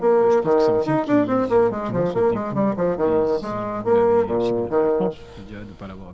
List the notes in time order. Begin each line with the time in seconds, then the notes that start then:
0.00 A#3
0.44 D#3
0.85 D#4
1.07 D4
1.26 C4
1.49 A#3
1.70 G#3
1.92 F3
2.13 A#3
2.33 G#3
2.54 G3
2.76 F3
2.97 D#3
3.41 G#3
3.84 A#3
4.26 A#2
4.69 D#3